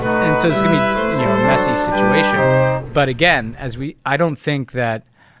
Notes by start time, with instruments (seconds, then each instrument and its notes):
0.00 double bass A3, trombone D#4, oboe F#4, violin B4
0.48 double bass G3, trombone E4, oboe B4, violin E5
0.95 double bass A3, violin C5
1.17 double bass G3, oboe A4
1.42 double bass F#3, trombone D4
1.90 double bass G3, oboe G4, violin B4
2.35 double bass C3, trombone D#4, violin C5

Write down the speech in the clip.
And so it's going to be you know a messy situation. But again, as we, I don't think that